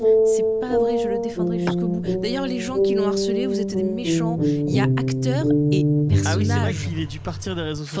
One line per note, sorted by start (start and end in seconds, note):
0.00 0.67 A3
0.70 1.36 A#3
1.36 2.03 F3
2.05 2.73 F#3
2.73 3.72 G3
3.72 4.04 F#3
4.04 4.37 E3
4.38 4.72 D3
4.73 5.40 C3
5.41 6.08 D3
6.08 6.75 G2